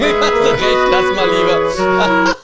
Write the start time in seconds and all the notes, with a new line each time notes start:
0.00 G#3 G#4 B4 E5
0.31 A#3
0.58 B3 F#4 D#5
0.89 C#5
1.14 E3 G#4
1.73 F#3 F#4 A#4
2.04 E4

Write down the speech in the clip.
Hast du recht, lass mal lieber.